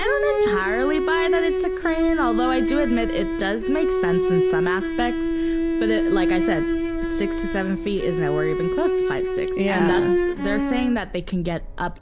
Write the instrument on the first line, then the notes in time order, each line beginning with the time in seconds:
viola
0.00 G#4
0.61 F#4
1.81 E4
3.61 F#4
4.80 E4
7.98 F#4
9.75 F4
10.38 C#4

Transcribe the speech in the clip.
don't entirely buy that it's a crane, although I do admit it does make sense in some aspects. But it, like I said, six to seven feet is nowhere even close to five six. Yeah. And that's they're saying that they can get up